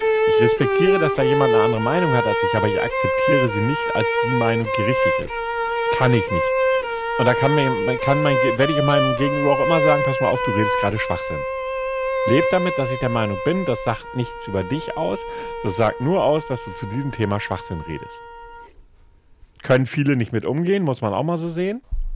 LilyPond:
\new Staff \with { instrumentName = "violin" } { \time 4/4 \tempo 4 = 103 a'4 g'4 a'4 ais'4~ | ais'4 c''4 ais'2 | c''4 ais'4.~ ais'16 c''4 ais'16~ | ais'4.~ ais'16 c''4 d''4 c''16~ |
c''4.~ c''16 b'4 c''4~ c''16~ | c''1 | ais'1~ | ais'1 | }